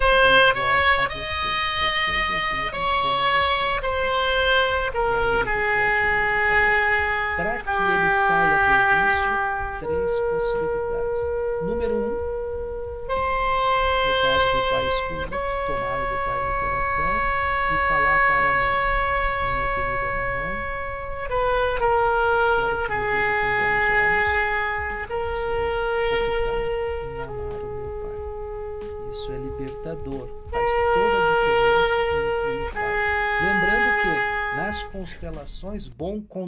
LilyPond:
\new Staff \with { instrumentName = "oboe" } { \time 4/4 \tempo 4 = 55 c''8 cis''8 dis''4. cis''4 c''8~ | c''8 ais'8 gis'2 g'4~ | g'4 ais'2. | c''2 cis''2~ |
cis''2.~ cis''8 b'8 | ais'4 gis'2 ais'4~ | ais'4 gis'2. | ais'2 gis'2 | }